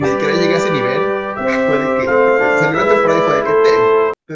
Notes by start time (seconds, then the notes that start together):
0.00 G3 G4 B4 D5
1.35 C4 C5 E5
2.06 A3 C4 F5
2.39 D4
2.74 G#3 E4 B4 E5
3.07 D5
3.43 A3 A4 C5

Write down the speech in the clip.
ni siquiera llegué a ese nivel. Fue de que eh, salió una temporada y fue de que ten, te